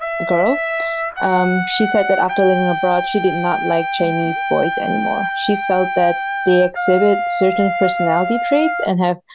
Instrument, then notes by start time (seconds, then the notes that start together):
trumpet
0.00 E5
1.16 F#5
2.28 G5
6.74 F5